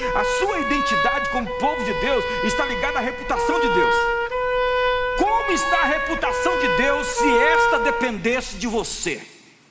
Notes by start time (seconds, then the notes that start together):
0.00 B4
0.47 C#5
1.45 B4
3.34 A#4
4.30 B4
5.26 C#5
6.22 B4
7.16 A#4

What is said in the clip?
A sua identidade como povo de Deus está ligada à reputação de Deus. Como está a reputação de Deus se esta dependesse de você?